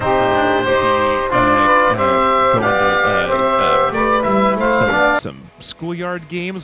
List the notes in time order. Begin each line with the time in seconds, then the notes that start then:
0.00 C4 D#4 G4 C5
0.34 D4
0.65 D#4 G4 C5
1.29 D4 F4 D5
1.64 B4
1.92 C4 G4 C5 E5
2.61 B3 D5 F5
3.26 C4 C5 E5
3.57 B3
3.90 A3 B4 D5
4.22 G3 E4 E5
4.55 A3 C5 F5
4.90 B3 D4 D5